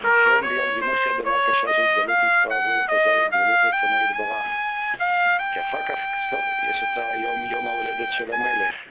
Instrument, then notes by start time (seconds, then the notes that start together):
trumpet
0.03 A#4
0.41 C#5
0.81 C5
1.24 C#5
1.66 D#5
2.07 F5
2.49 F#5
2.88 D#5
3.31 F5
3.72 G5
4.13 G#5
4.99 F5
5.38 G5
8.30 G#5